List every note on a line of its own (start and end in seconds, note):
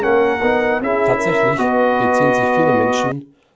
0.00 0.42 A#3
0.00 0.39 C#4
0.00 0.80 A#4
0.00 0.81 F#5
0.42 0.80 B3
0.42 0.82 D#4
0.80 1.58 C#4
0.80 1.57 E4
0.80 1.16 G#4
0.80 1.59 E5
1.16 1.55 A#4
1.57 3.12 B3
1.57 3.12 F#4
1.57 3.12 B4
1.57 3.12 D#5